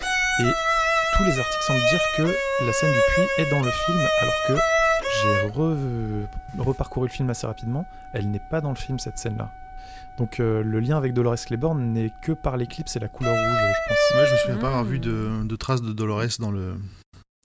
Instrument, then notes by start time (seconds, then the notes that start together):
violin
0.02 F#5
0.43 E5
1.34 D#5
2.26 C#5
3.62 D#5
4.56 E5
5.03 C#5
5.48 F#5
13.23 E5
13.88 D5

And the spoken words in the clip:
Et tous les articles semblent dire que la scène du puits est dans le film, alors que j'ai re- reparcouru le film assez rapidement. Elle n'est pas dans le film, cette scène-là. Donc euh, le lien avec Dolores Claiborne n'est que par l'éclipse et la couleur rouge, je pense. Ouais, je me souviens pas avoir vu de, de traces de Dolores dans le